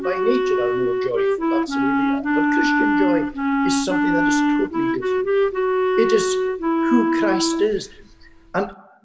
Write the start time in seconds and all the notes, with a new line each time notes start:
0.00 F#4
1.14 G4
1.37 E4
1.66 C#4
2.21 D4
3.32 C#4
3.86 D4
4.69 E4
4.98 F#4
5.23 G4
5.51 F#4
6.58 E4